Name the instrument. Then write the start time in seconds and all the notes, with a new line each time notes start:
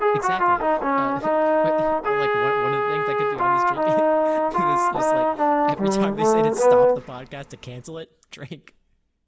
trombone
0.00 G#4
0.22 F#4
0.39 F4
0.60 D#4
0.82 C#4
1.22 D#4
2.05 G#4
3.39 F4
3.76 D#4
4.54 F4
4.97 D#4
5.36 D4
5.78 G3
6.16 A3
6.57 B3